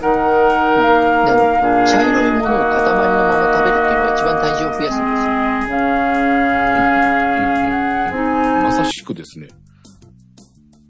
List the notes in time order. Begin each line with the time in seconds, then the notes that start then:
0.00 D#3 D#4 A#4 F#5
0.81 A#3 F5
1.59 A#2 D4 G#4
2.02 D#5
2.42 D#3 A#3 F#4
4.87 G#3 C4 G#4
5.66 C#3 C#4 F5
7.70 F#5
8.09 C4 D#4 G#5